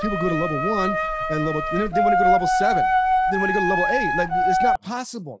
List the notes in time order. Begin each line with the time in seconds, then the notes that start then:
0.00 D#5
1.92 F5
2.38 F#5
3.31 G#5
4.28 F#5